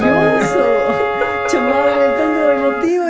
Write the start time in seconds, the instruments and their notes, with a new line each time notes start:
0.00 tuba C4, trombone G#4, horn D#5, trumpet G#5
0.39 tuba C#4, horn C#5, trumpet F5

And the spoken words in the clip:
con- orgulloso. Chamadre, me pongo emotivo